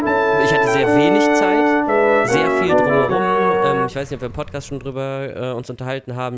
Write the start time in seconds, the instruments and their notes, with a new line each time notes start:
0.00 tuba C#4, trombone E4, horn A4, trumpet A5
0.66 trumpet G5
0.82 tuba D4, trombone D4, trumpet F#5
1.85 tuba G#3, horn B4, trumpet E5
2.27 tuba A#3, trombone C#4, horn F#4, trumpet F#5
2.45 trumpet E5
2.68 tuba B3, trombone D4, trumpet D5
2.86 trombone E4, horn G#4
3.07 tuba F#3, trombone F#4, horn A#4, trumpet C#5